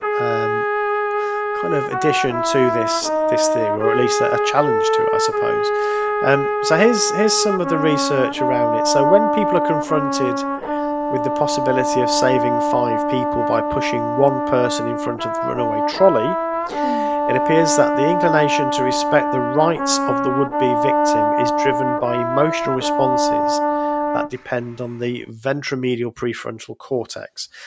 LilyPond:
\new Staff \with { instrumentName = "trombone" } { \time 4/4 \tempo 4 = 79 gis'2~ gis'8 fis'8 e'4 | dis'4 gis'4 a'4 gis'4~ | gis'2 cis'4 d'4~ | d'4 cis'4 d'2~ |
d'1 | e'8 d'8 e'4 d'2~ | d'2 cis'4 d'4~ | d'4 e'4 d'2 | }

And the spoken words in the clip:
um, kind of addition to this this theory, or at least a, a challenge to it, I suppose. Um, so here's here's some of the research around it. So when people are confronted with the possibility of saving five people by pushing one person in front of the runaway trolley, it appears that the inclination to respect the rights of the would be victim is driven by emotional responses that depend on the ventromedial prefrontal cortex.